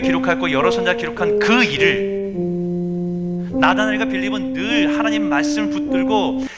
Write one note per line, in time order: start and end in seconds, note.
0.00 0.58 C4
0.58 1.16 A#3
1.16 1.75 G#3
1.76 2.33 G3
2.33 3.51 F3
3.52 4.68 C4
4.68 5.86 D4
5.88 6.47 C4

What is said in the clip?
기록하고 여러 선자 기록한 그 일을 나다나엘과 빌립은 늘 하나님 말씀을 붙들고